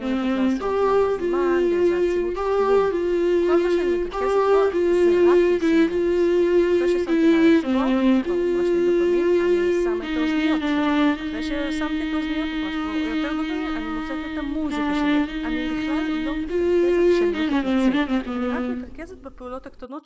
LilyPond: \new Staff \with { instrumentName = "viola" } { \time 4/4 \tempo 4 = 102 c'4 g'4 f'2 | g'4 f'2 g'4 | f'4. e'8 f'2 | e'4 c'4 f'2~ |
f'4 dis'4 d'4 dis'4~ | dis'1~ | dis'4 d'4 dis'2 | f'4. dis'16 cis'16 c'8 d'16 c'16 b4 | }